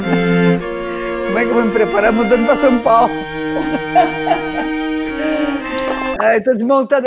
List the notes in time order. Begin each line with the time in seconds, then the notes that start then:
0.00 F3 C4 A4 F5
0.59 A#3 F4 C#5
1.72 F5
2.01 C4
2.28 D4 A#4
2.81 D#3 D#4 G5
4.52 D#4
5.09 C#4
5.60 C4 C5 A5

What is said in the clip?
como é que eu vou me preparar mudando para São Paulo? Estou desmontando.